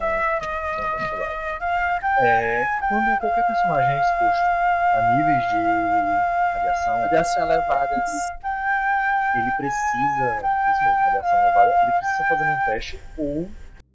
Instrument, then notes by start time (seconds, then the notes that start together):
flute
0.00 E5
0.39 D#5
1.60 F5
2.02 G5
2.40 G#5
2.81 G5
3.19 F5
8.43 G5
9.60 G#5
10.41 G5
11.21 F5
12.01 G5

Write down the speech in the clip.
a, com a Hunter Rifle. É, quando qualquer personagem é exposto a níveis de radiação, Radiação elevada. ele precisa, isso mesmo, radiação elevada, ele precisa fazer um teste ou